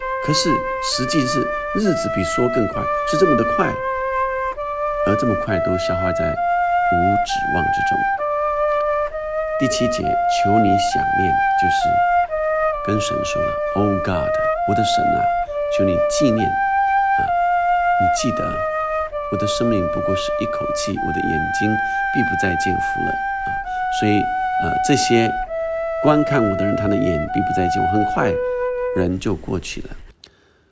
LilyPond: \new Staff \with { instrumentName = "flute" } { \time 4/4 \tempo 4 = 66 c''4 d''4 e''4 d''4 | c''4 d''4 e''4 f''4 | g''4 d''4 dis''4 f''4 | g''4 f''8 dis''8 d''4. dis''8 |
f''4 d''4 g''4 f''4 | dis''4 d''2 g''4~ | g''2 fis''2 | e''2 fis''4 b'4 | }